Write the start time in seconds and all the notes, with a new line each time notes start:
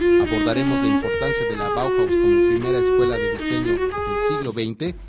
0.00 F4
0.25 D#4
0.52 C#4
1.02 A#4
1.54 G#4
1.82 F#4
2.07 F4
2.62 F#4
3.12 A#4
3.38 D#4
3.65 F4
3.77 F#4
3.91 G#4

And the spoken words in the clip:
Abordaremos la importancia de la Bauhaus como primera escuela de diseño del siglo XX.